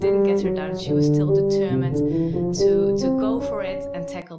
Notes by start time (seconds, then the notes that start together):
0.00 G3
0.42 F#3
0.87 D3
1.27 G3
1.69 C3
1.91 D3
2.10 E3
2.34 F3
2.58 G3
3.00 C4
3.37 C#4